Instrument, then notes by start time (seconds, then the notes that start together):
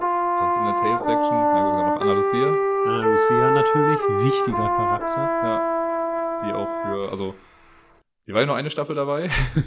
trombone
0.00 F4
1.03 D4
2.00 G4
3.01 A4
4.00 G4
4.51 F4
5.00 E4